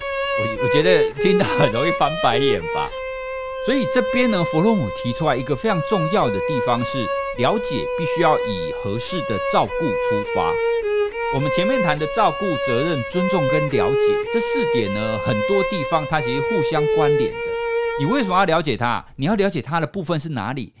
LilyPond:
\new Staff \with { instrumentName = "violin" } { \time 4/4 \tempo 4 = 104 cis''4 b'8 a'8 gis'8 b'8 cis''8 dis''8 | gis'8 ais'8 c''2.~ | c''4.~ c''16 cis''4 b'4 cis''16~ | cis''8. b'2. cis''16~ |
cis''8. b'4 ais'4 gis'8 ais'8 c''16~ | c''8. cis''2 c''4 gis'16~ | gis'8. ais'4 c''2~ c''16 | ais'4 a'4 ais'2 | }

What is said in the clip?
我我觉得听到很容易翻白眼吧。所以这边呢，弗洛姆提出来一个非常重要的地方是：了解必须要以合适的照顾出发。我们前面谈的照顾、责任、尊重跟了解这四点呢，很多地方它其实互相关联的。你为什么要了解他？你要了解他的部分是哪里？